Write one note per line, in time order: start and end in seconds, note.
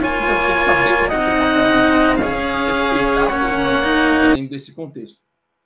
0.00 1.12 A#3
0.00 1.09 F4
0.00 1.07 C#5
0.00 1.09 G#5
1.07 2.21 C4
1.07 2.18 D#4
1.07 2.16 D#5
1.07 2.16 F#5
2.16 3.29 C#4
2.16 3.29 G#4
2.16 4.35 C#5
2.16 3.25 F5
3.27 4.35 A#3
3.27 3.83 C#4
3.27 4.35 F#5
3.83 4.35 D#4